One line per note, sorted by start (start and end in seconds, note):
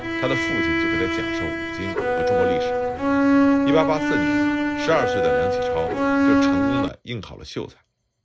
0.00 1.97 E4
1.99 2.96 B3
2.96 3.94 C#4
3.94 4.92 D4
4.93 5.92 B3
5.92 6.88 C#4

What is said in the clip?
他的父亲就给他讲授五经和中国历史。一八八四年，十二岁的梁启超就成功的应考了秀才。